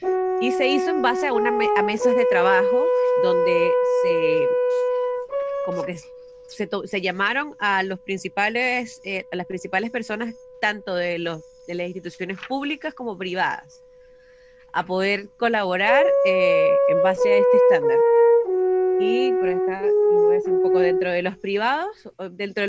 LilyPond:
\new Staff \with { instrumentName = "horn" } { \time 4/4 \tempo 4 = 91 fis'2 gis'4 b'4~ | b'1 | cis''4 b'2.~ | b'1~ |
b'1~ | b'1 | cis''2 b'4 ais'4 | fis'2 gis'4 fis'4 | }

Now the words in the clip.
Y se hizo en base a, una a mesas de trabajo donde se, como que se, llamaron a, los principales, eh, a las principales personas tanto de, los, de las instituciones públicas como privadas a poder colaborar eh, en base a este estándar. Y por acá les voy a decir un poco dentro de los privados, dentro de